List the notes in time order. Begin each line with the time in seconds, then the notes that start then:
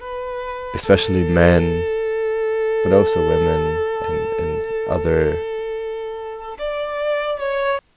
0.00 B4
0.82 A4
6.58 D5
7.39 C#5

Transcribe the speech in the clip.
especially men, but also women and and other